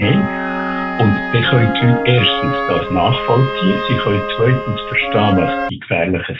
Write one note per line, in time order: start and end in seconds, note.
0.00 1.42 F#3
0.00 1.43 C4
0.00 2.15 G#4
0.00 1.42 D#5
1.43 1.77 F3
1.43 2.14 C#4
1.43 2.86 F5
1.77 2.13 D#3
2.14 2.82 C#3
2.14 5.69 G#4
2.14 2.83 C#5
2.82 4.96 G#3
2.82 4.97 C5
2.82 4.99 D#5
4.99 5.69 C#4
4.99 5.35 C#5
4.99 5.69 F5
5.35 5.69 C5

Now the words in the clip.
haben. Und dann können die Leute erstens das nachvollziehen, sie können zweitens verstehen, was die gefährlichen